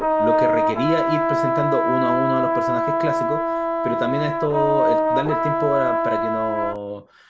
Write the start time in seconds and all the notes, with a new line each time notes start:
0.00 D#4
0.74 E4
4.50 D#4
5.27 E4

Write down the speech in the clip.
lo que requería ir presentando uno a uno a los personajes clásicos, pero también a esto, el darle el tiempo para, para que no,